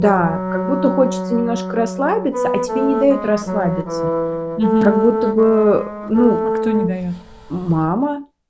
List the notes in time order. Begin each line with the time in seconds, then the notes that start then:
0.00 F#3
2.31 B3
2.67 A3
3.08 G#3
3.45 F#3
3.84 E3
4.59 A3
5.35 G#3
6.13 A3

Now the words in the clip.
да, как будто хочется немножко расслабиться, а тебе не дают расслабиться. Как Мгм. будто бы, ну А кто не даёт? Мама.